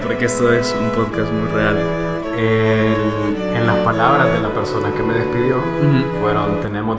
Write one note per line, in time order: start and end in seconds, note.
0.00 1.13 G#3
0.00 1.09 B3
0.00 1.09 B4
0.00 1.11 E5
1.09 2.22 E3
1.09 3.31 E4
1.09 2.20 G#4
1.09 2.22 D5
2.22 2.78 A3
2.22 5.56 A4
2.22 3.33 C#5
2.78 3.33 G#3
3.31 3.89 F#3
3.31 3.87 D4
3.31 3.91 D5
3.89 4.45 E3
3.89 4.47 E4
3.89 4.43 C#5
4.43 5.57 D3
4.43 6.65 B4
4.49 5.60 F#4
5.56 6.66 E3
5.56 6.12 E4
5.56 6.66 G#4
6.12 6.66 D4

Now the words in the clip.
porque esto es un podcast muy real. El- en las palabras de la persona que me despidió, Ujú. fueron: tenemos